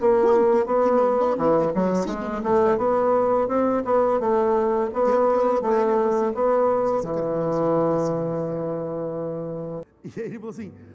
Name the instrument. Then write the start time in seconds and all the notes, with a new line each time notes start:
bassoon
0.00 A#3
0.66 B3
1.37 E3
1.74 F#3
2.06 G#3
2.43 A3
2.77 B3
3.47 C4
3.84 B3
4.19 A3
4.93 B3
5.61 A3
6.34 B3
7.02 E3